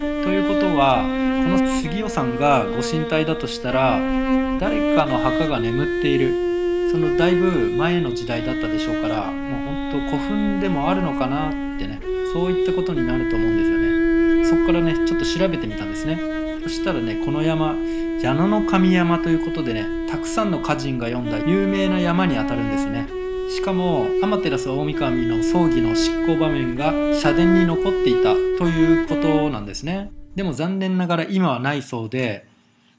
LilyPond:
\new Staff \with { instrumentName = "viola" } { \time 4/4 \tempo 4 = 65 d'4 c'4 ais2 | c'4 d'8 dis'8 f'2~ | f'4 dis'4 cis'2~ | cis'4 fis'4 e'2~ |
e'4 dis'4 e'2~ | e'2. d'4 | cis'4 fis'2 e'4~ | e'4 d'8 e'8 fis'4 e'8 d'8 | }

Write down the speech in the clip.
ということは、この杉尾さんがご神体だとしたら、誰かの墓が眠っている。そのだいぶ前の時代だったでしょうから、もう本当古墳でもあるのかなってね、そういったことになると思うんですよね。そこからね、ちょっと調べてみたんですね。そしたらね、この山、矢野の神山ということでね、たくさんの歌人が読んだ有名な山にあたるんですね。しかも、天照大神の葬儀の執行場面が社殿に残っていたということなんですね。でも残念ながら今はないそうで、